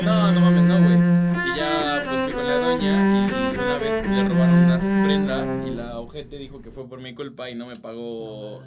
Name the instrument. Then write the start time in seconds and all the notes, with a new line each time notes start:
cello
0.00 F3
1.34 F4
1.57 E4
1.83 D4
2.05 C4
2.32 B3
2.79 G3
3.30 C4
3.55 B3
3.79 A3
4.06 G3
4.30 F3
4.79 G3
5.26 C3